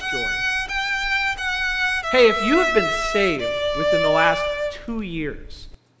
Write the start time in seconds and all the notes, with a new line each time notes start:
0.00 F#5
0.68 G5
1.37 F#5
2.03 E5
3.40 D5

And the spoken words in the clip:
joy. Hey, if you have been saved within the last two years,